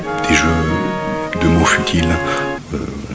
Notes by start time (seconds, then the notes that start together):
0.00 D#3 G#4 C#5 F5
0.33 C#3
0.66 F#3 A#4 D#5
1.00 D#3
1.30 G#3 G#4 C5
1.67 F#4
1.94 C#3 F4 G#4 C#5